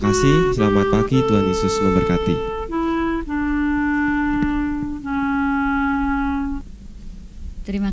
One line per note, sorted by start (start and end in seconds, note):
0.01 0.55 F#4
0.55 1.09 G4
1.10 2.68 A4
2.68 3.22 E4
3.26 5.01 D4
5.01 6.61 C#4